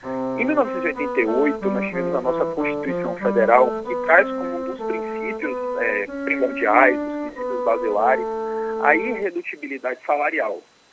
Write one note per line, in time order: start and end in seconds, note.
0.02 0.62 C3
0.62 0.94 C4
0.94 1.26 B3
1.26 1.58 A3
1.60 1.91 G3
1.91 2.23 F3
2.23 2.55 E3
2.56 2.86 D3
2.86 3.17 F3
3.19 3.50 G3
3.50 3.82 A3
3.84 4.15 B3
4.15 4.78 C4
4.78 5.40 A3
5.40 6.04 B3
6.06 6.68 C#4
6.68 7.31 D4
7.35 7.96 B3
7.96 9.23 A3